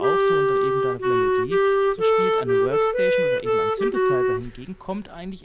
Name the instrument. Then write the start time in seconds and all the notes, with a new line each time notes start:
clarinet
0.00 G4
0.98 F#4
1.48 G4
1.97 A4
2.45 G4
2.69 A4
2.93 B4
3.43 A4
3.78 G4
3.91 F#4